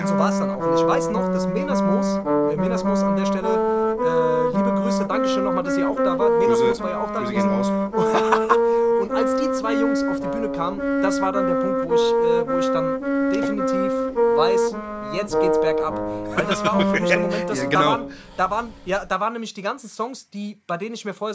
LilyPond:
\new Staff \with { instrumentName = "bassoon" } { \time 4/4 \tempo 4 = 106 g4 e4 fis4 g4 | d8 fis8 g4 a4 b4 | g4 c'4 cis'8 c'8 ais4 | gis4 g4 a4 ais4 |
c'4 cis'4 cis4 cis'4 | c'4 ais4 c'4 cis'4 | c'4 ais4 gis4 dis4 | gis,4 gis8 g8 f4 cis4 | }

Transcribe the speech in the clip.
Und so war es dann auch. Und ich weiß noch, dass Menas Moos, äh, Menas Moos an der Stelle, äh, liebe Grüße, Dankeschön nochmal, dass ihr auch da wart. Menas Grüße- Moos war ja auch da Grüße gehen gewesen. raus. Und als die zwei Jungs auf die Bühne kamen, das war dann der Punkt, wo ich, äh, wo ich dann definitiv weiß, jetzt geht's bergab. Weil das war auch für mich der Moment, dass Ja, da, genau. waren, da, waren, ja, da waren nämlich die ganzen Songs, die, bei denen ich mir vorher